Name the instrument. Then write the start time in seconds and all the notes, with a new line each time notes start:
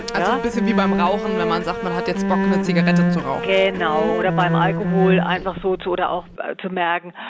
cello
0.00 A#3
0.52 G3
1.08 A3
1.61 A#3
2.13 G3
2.64 F3
3.20 A#3
3.77 A3
4.25 E3
4.83 F3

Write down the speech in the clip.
Also ja? ein bisschen wie beim Rauchen, wenn man sagt, man hat jetzt Bock, eine Zigarette zu rauchen. Genau, oder beim Alkohol einfach so zu, oder auch äh, zu merken,